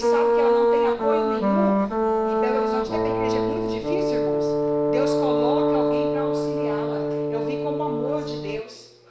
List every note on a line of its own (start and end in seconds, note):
0.00 0.95 A#3
0.98 1.40 A3
1.40 1.87 G3
1.89 2.84 A3
2.87 3.81 A2
3.81 8.57 D3